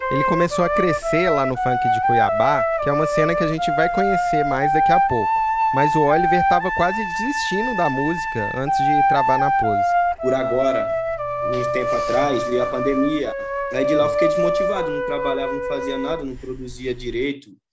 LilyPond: \new Staff \with { instrumentName = "flute" } { \time 4/4 \tempo 4 = 118 c''4 d''4 e''4 fis''4 | g''8 e''4 d''4. f''4~ | f''4 g''4 a''2 | g''4 a''2.~ |
a''4 g''4 a''8 g''8 f''4 | e''2 d''2~ | d''2 cis''4 d''4~ | d''4 b'2. | }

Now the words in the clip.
Ele começou a crescer lá no funk de Cuiabá, que é uma cena que a gente vai conhecer mais daqui a pouco. Mas o Oliver estava quase desistindo da música antes de travar na pose. por agora, uns tempo atrás, veio a pandemia. Aí de lá eu fiquei desmotivado, não trabalhava, não fazia nada, não produzia direito,